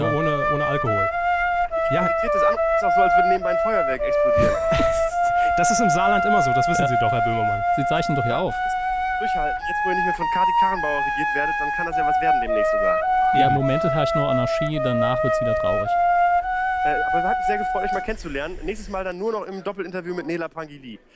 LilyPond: \new Staff \with { instrumentName = "flute" } { \time 4/4 \tempo 4 = 106 d''4. e''8 f''4 e''4 | d''8 e''8 f''4 e''4 d''4 | e''4 f''2.~ | f''2. fis''4~ |
fis''4 gis''4 ais''4 gis''4~ | gis''4 fis''4 dis''4 fis''4 | e''2 dis''2 | f''4 fis''2. | }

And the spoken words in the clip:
Nur ohne, ohne Alkohol. Die Ja. Qualität des Anrufs ist auch so, als würde nebenbei ein Feuerwerk explodieren. Das ist im Saarland immer so, das wissen Ja. Sie doch, Herr Böhmermann. Sie zeichnen doch hier auf. Durchhalten. Jetzt, wo ihr nicht mehr von Kati Karrenbauer regiert werdet, dann kann das ja was werden demnächst sogar. Ja, im Moment herrscht nur Anarchie, danach wird es wieder traurig. Äh, aber wir hatten sehr gefreut, euch mal kennenzulernen. Nächstes Mal dann nur noch im Doppelinterview mit Nela Pangili.